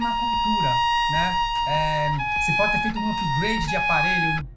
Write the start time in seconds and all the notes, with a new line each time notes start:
0.00 A#5
2.18 G#5
2.95 A#5
3.67 G#5